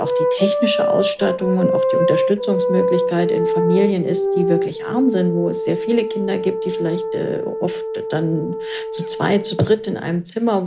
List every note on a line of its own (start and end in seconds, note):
0.00 0.38 B4
0.38 1.17 D5
1.19 1.39 C5
1.39 1.56 B4
1.56 2.35 C5
2.36 3.15 B4
3.15 3.94 A4
3.97 4.72 G4
4.72 10.24 A4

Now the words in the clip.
auch die technische Ausstattung und auch die Unterstützungsmöglichkeit in Familien ist, die wirklich arm sind, wo es sehr viele Kinder gibt, die vielleicht äh, oft dann zu zweit, zu dritt in einem Zimmer